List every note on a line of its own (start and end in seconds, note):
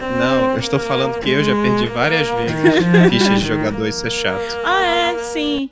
0.00 0.59 C4
0.59 1.22 A#3
1.24 1.86 G#3
1.86 2.47 A#3
2.47 2.78 D#3
2.79 3.10 F3
3.10 3.41 G3
3.42 3.70 D#3
3.70 5.57 A#3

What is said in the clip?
Não, eu estou falando que eu já perdi várias vezes fichas de jogador, isso é chato. Ah, é, sim.